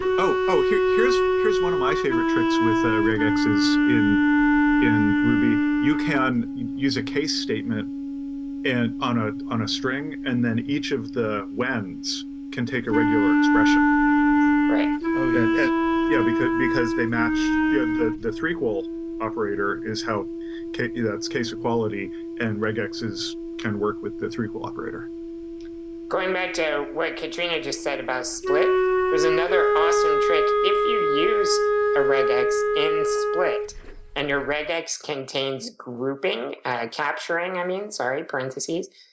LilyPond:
\new Staff \with { instrumentName = "clarinet" } { \time 4/4 \tempo 4 = 57 fis'2 e'4 d'4~ | d'2 cis'2~ | cis'1~ | cis'16 d'2 e'4.~ e'16~ |
e'16 dis'4 e'2~ e'8.~ | e'1~ | e'2. fis'4 | gis'1 | }